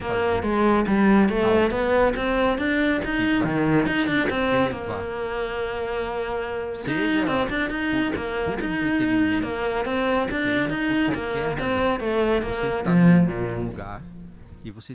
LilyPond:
\new Staff \with { instrumentName = "cello" } { \time 4/4 \tempo 4 = 140 ais4 gis4 g4 a4 | b4 c'4 d'4 dis'4 | dis4 dis'8 d'8 c'4 ais4~ | ais1 |
dis'4 c'8 d'8 dis'4 ais4 | dis'2 ais4 c'4 | d'4 dis'4 ais4 c'4 | a4 ais4 f4 ais,4 | }